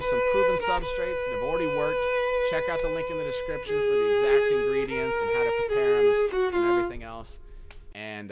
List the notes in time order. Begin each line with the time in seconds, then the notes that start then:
0.00 B4
0.60 A#4
0.81 B4
3.66 G#4
4.88 A#4
5.68 G#4
6.32 F#4
6.52 F4